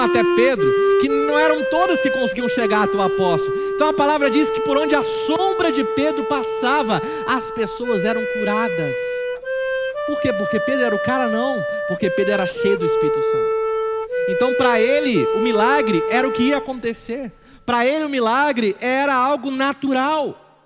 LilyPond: \new Staff \with { instrumentName = "clarinet" } { \time 4/4 \tempo 4 = 115 f'4 g'4 a'8 b'8 c''4~ | c''8 b'8 g'2. | a'1~ | a'2. b'4~ |
b'2 c''4 d''4~ | d''2. c''4 | ais'8 a'2~ a'8 b'4~ | b'4 a'2. | }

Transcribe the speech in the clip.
até Pedro, que não eram todas que conseguiam chegar até o apóstolo. Então a palavra diz que por onde a sombra de Pedro passava, as pessoas eram curadas. Por quê? Porque Pedro era o cara? Não, porque Pedro era cheio do Espírito Santo. Então, para ele, o milagre era o que ia acontecer. Para ele, o milagre era algo natural.